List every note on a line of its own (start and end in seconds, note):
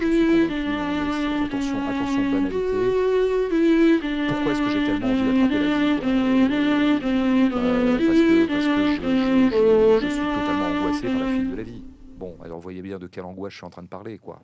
0.00 0.48 E4
0.48 1.48 D4
1.50 2.50 C#4
2.50 3.50 F#4
3.50 4.00 E4
4.02 5.01 D4
5.01 5.50 C4
5.50 6.00 D4
6.02 6.49 C4
6.49 6.99 D4
7.01 7.50 C4
7.50 7.99 B3
7.99 8.48 E4
8.48 8.98 D4
9.03 9.51 C4
9.51 10.00 A3
10.00 11.00 D4
11.03 11.53 C4